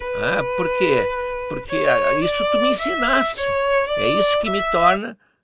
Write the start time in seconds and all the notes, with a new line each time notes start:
0.00 B4
1.68 C#5
2.22 D5
2.78 E5
3.37 C#5
3.87 D5
4.45 E5